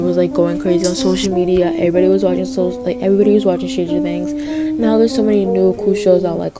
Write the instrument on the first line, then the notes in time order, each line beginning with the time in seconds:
tuba
0.00 C4
0.30 D4
0.64 E4
0.96 C4
1.31 F4
1.60 E4
1.94 D4
2.25 C4
2.56 B3
3.20 C4
3.88 D4
4.46 D#4
4.81 D4
5.09 C4
5.44 A#3
5.76 G#3
6.07 G3